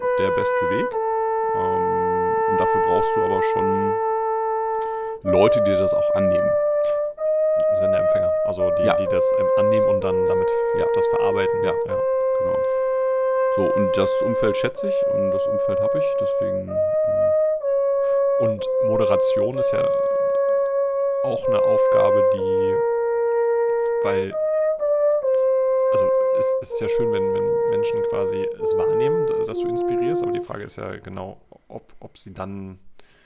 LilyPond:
\new Staff \with { instrumentName = "horn" } { \time 4/4 \tempo 4 = 63 b'4 a'2.~ | a'4. d''2 dis''8~ | dis''4 d''8 c''4 ais'4.~ | ais'8 c''2. cis''8~ |
cis''4. dis''4 cis''4 c''8~ | c''8 cis''2 c''4 ais'8~ | ais'4. dis''8 d''8 c''4. | ais'2 a'4 f'4 | }